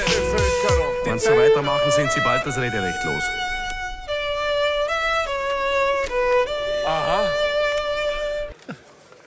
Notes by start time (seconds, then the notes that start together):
0.01 B4
1.20 A4
1.64 D5
2.03 E5
2.46 F#5
4.07 D5
4.88 E5
5.26 C#5
6.09 B4
6.46 D5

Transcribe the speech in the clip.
Bevölkerung. Wenn Sie so weitermachen, sind Sie bald das Rederecht los. Aha.